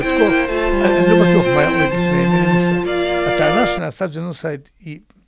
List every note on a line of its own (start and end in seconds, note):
0.00 0.26 C4
0.00 0.49 E4
0.00 2.85 C5
0.00 0.47 G5
0.26 0.48 A#3
0.48 0.71 A3
0.48 1.66 F4
0.48 1.42 A5
0.72 0.95 G3
0.97 1.44 F3
1.44 1.91 C4
1.44 1.89 G5
1.66 1.89 E4
1.89 2.83 F3
1.89 3.79 F4
1.89 2.84 A5
2.83 3.78 A#3
2.83 3.79 D5
2.83 3.79 F5